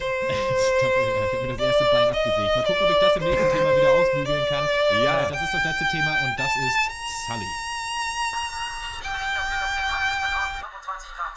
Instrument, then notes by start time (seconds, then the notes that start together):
violin
0.00 C5
1.58 D5
2.13 D#5
2.65 D5
3.20 C5
4.25 D5
5.33 G5
6.37 A5
6.89 A#5
9.03 G5